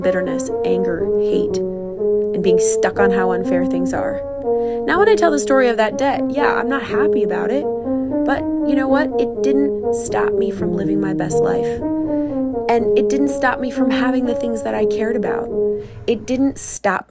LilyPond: \new Staff \with { instrumentName = "tuba" } { \time 4/4 \tempo 4 = 122 cis'8 c'8 ais4 gis4 fis4 | gis4 a4 ais4 c'4 | cis'4 ais4 gis2 | cis'8 c'8 ais4 gis4. ais8 |
c'8 d'8 dis'8 d'8 c'8 ais8 gis4 | ais8 gis8 g8 f8 dis4 ais4 | dis'8 d'8 c'8 ais8 gis4 cis'4 | c'4 cis'4 gis4 ais8 gis8 | }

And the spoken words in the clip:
bitterness, anger, hate, and being stuck on how unfair things are. Now, when I tell the story of that debt, yeah, I'm not happy about it, but you know what? It didn't stop me from living my best life. And it didn't stop me from having the things that I cared about. It didn't stop